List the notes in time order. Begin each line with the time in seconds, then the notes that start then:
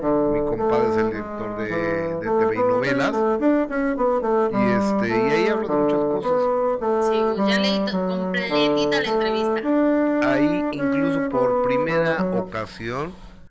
0.00 D3
0.57 A3
1.12 G#3
1.69 E3
2.24 A3
2.55 B3
2.84 C#4
3.11 A3
3.39 D4
3.69 C#4
3.96 B3
4.21 A3
4.52 G3
5.08 A3
5.67 D3
6.21 B3
6.80 A3
7.36 G3
7.91 F#3
8.48 D3
9.04 A3
9.62 D4
10.76 C#4
11.31 B3
11.87 E3
12.17 F#3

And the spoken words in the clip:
mi compadre es el director de, de TV y novelas. Y este, y ahí hablo de muchas cosas. Sí, Gus, ya leí completita la entrevista. Ahí incluso por primera ocasión